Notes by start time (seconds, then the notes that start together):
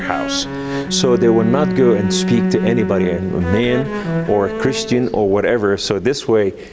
0.00 C#4
0.43 C#3
0.86 F#3
3.42 B3
3.65 A3
3.85 G#3
4.04 E3
4.28 A3